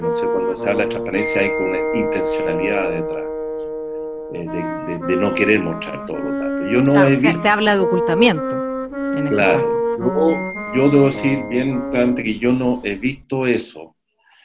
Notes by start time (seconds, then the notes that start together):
0.00 A#3
0.56 A#2
1.12 D#3
4.44 D#4
4.99 C4
5.54 G#3
6.11 C#4
7.23 G#3
7.77 A#3
8.33 C4
8.90 C#4
9.42 A#3
9.99 F#3
10.54 G#3
11.12 G#2
11.68 C#3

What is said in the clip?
No sé, cuando se habla de transparencia hay como una intencionalidad detrás. Eh, de, no querer mostrar todos los datos. Yo no se, habla de ocultamiento en ese caso. Yo, yo debo decir bien claramente que yo no he visto eso